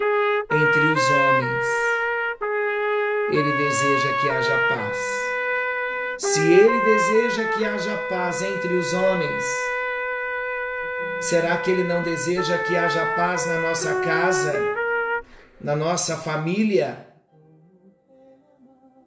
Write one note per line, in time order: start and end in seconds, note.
0.00 0.45 G#4
0.50 0.95 A#4
0.95 1.41 C5
1.41 2.36 A#4
2.41 3.34 G#4
3.34 4.29 C#5
4.29 4.76 A#4
4.77 6.20 B4
6.23 6.67 G4
6.67 7.14 C5
7.14 7.37 B4
7.37 7.60 A4
7.62 12.36 B4
12.36 13.31 A4
13.33 13.81 B4
13.81 14.52 F#4
14.52 14.75 G#4
14.75 15.23 A#4